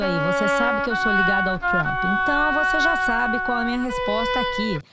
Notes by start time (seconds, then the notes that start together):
0.00 C#4
0.88 F#4
1.61 F4
1.83 F#4
3.88 B4